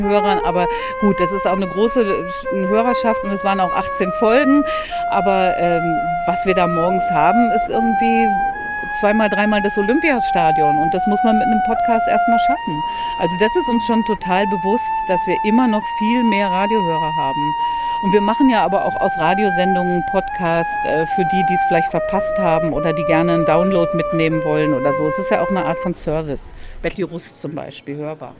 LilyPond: \new Staff \with { instrumentName = "flute" } { \time 4/4 \tempo 4 = 74 gis'8 ais'8 c''4 cis''4 c''4 | cis''4 dis''4 f''2 | dis''8 f''4 g''4 gis''4.~ | gis''8 g''4 fis''4 f''4 ais''8~ |
ais''4. a''2 ais''8~ | ais''2. g''4~ | g''4 gis''4 g''4 dis''4 | d''2 c''2 | }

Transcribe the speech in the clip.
Hörern. Aber gut, das ist auch eine große Hörerschaft und es waren auch 18 Folgen. Aber ähm, was wir da morgens haben, ist irgendwie zweimal, dreimal das Olympiastadion und das muss man mit einem Podcast erstmal schaffen. Also das ist uns schon total bewusst, dass wir immer noch viel mehr Radiohörer haben. Und wir machen ja aber auch aus Radiosendungen Podcast äh, für die, die es vielleicht verpasst haben oder die gerne einen Download mitnehmen wollen oder so. Es ist ja auch eine Art von Service. Betty Rust zum Beispiel, hörbar.